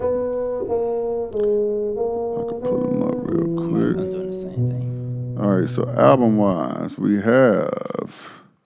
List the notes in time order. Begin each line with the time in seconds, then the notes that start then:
0.00 B3
0.68 A#3
1.32 G#3
1.96 A#3
2.61 B3
3.27 E3
3.92 F#3
4.55 B2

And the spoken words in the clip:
I could pull them up real quick. I'm doing the same thing. All right, so album wise, we have